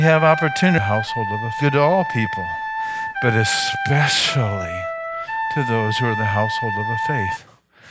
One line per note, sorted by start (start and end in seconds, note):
0.00 1.05 G5
1.06 3.14 A5
3.14 4.19 G5
4.25 5.27 E5
5.27 7.37 A5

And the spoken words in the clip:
have opportunity, household of the good to all people, but especially to those who are the household of the faith.